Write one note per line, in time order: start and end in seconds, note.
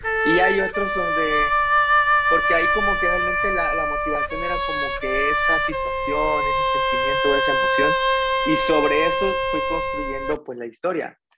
0.03 0.73 A4
0.73 4.29 D5
4.29 5.00 C#5
5.00 5.71 D5
5.71 10.35 C5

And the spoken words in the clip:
Y hay otros donde, porque ahí como que realmente la, la motivación era como que esa situación, ese sentimiento, esa emoción, y sobre eso fui construyendo pues la historia.